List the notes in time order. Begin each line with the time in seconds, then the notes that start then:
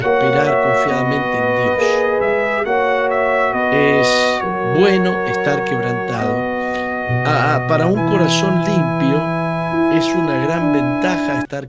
0.00 A#3 F#4 C#5 F#5
0.46 E5
0.88 B3 B4 D#5
1.76 A#3 G#4
2.20 G#3 E5
2.65 A#3 F#4 C#5 F#5
3.10 E5
3.51 B3 B4 D#5
4.40 F#3 A#4 C#5
6.17 B3 B4 D#5
7.08 B2
7.93 E3 E4 G#5
9.72 E4
10.59 D4